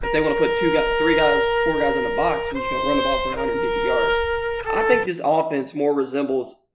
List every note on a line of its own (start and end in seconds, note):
0.02 2.54 A#4
2.54 3.36 C5
3.36 4.63 A#4
4.64 5.06 A4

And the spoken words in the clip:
If they want to put two guys, three guys, four guys in the box, we're just going to run the ball for 150 yards. I think this offense more resembles